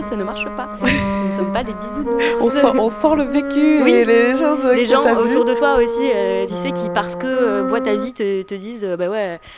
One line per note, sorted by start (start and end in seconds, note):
0.00 0.79 G#3
0.79 1.60 G3
1.63 2.04 G#3
2.04 2.44 A#3
2.44 2.84 C4
2.84 3.22 G#3
3.22 4.03 C#4
4.03 4.84 C4
4.86 6.48 A#3
6.48 7.28 F3
7.28 8.09 C4